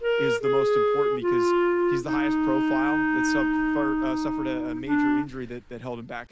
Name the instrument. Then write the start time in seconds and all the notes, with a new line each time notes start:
clarinet
0.00 A#4
0.40 G#4
1.20 F4
2.02 D#4
4.84 D4